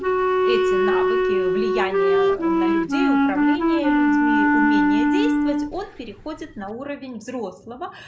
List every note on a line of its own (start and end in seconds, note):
0.00 1.90 F#4
1.90 2.37 G4
2.38 2.85 E4
2.87 3.33 C#4
3.33 3.57 D4
3.57 3.80 E4
3.80 5.71 D4